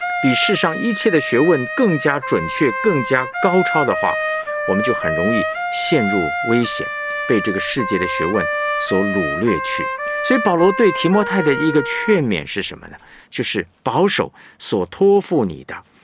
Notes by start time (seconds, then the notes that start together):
0.00 F5
0.53 D#5
2.21 C5
3.33 F5
3.88 D#5
4.45 D5
4.99 D#5
5.54 F5
6.62 D5
7.78 C5
8.33 D5
8.87 D#5
9.46 C5
9.97 D5
10.58 C5
11.12 A#4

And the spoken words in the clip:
比世上一切的学问更加准确、更加高超的话，我们就很容易陷入危险，被这个世界的学问所掳掠去。所以保罗对提摩太的一个劝勉是什么呢？就是保守所托付你的，